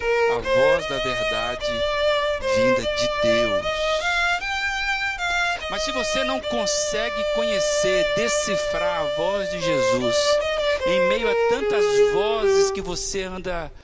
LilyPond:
\new Staff \with { instrumentName = "violin" } { \time 4/4 \tempo 4 = 150 ais'4 c''4 dis''2 | d''2 c''4 d''4~ | d''4 dis''4 f''4 g''4~ | g''4 f''4 dis''2 |
d''1~ | d''1 | c''4 d''4 dis''8 d''8 c''4 | ais'4 gis'2 g'4 | }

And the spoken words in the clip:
a voz da verdade vinda de Deus. Mas se você não consegue conhecer, decifrar a voz de Jesus, em meio a tantas vozes que você anda